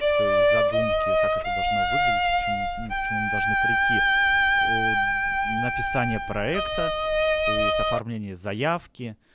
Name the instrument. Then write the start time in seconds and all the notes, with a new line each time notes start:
violin
0.00 D5
0.71 D#5
1.43 F5
2.88 G5
6.54 D#5